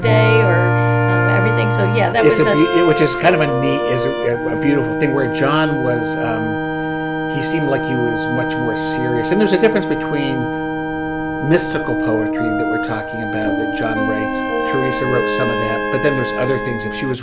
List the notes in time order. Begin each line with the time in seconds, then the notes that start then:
0.00 A#2 D4 F4 A#4
2.13 A3 F4 C5 F5
3.22 A#3 A#4 D5
4.29 D#3 D#4 G5
11.78 D#4
12.34 F5
12.86 G5
13.44 D4
13.94 C4 C5
14.48 A#3
15.01 G#3 G#5